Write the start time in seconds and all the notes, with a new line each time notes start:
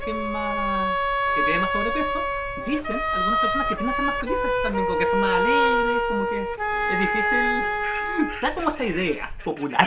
0.00 C#5
2.83 D#5
3.76 C#5
4.25 B4
4.73 A#4
6.58 G#4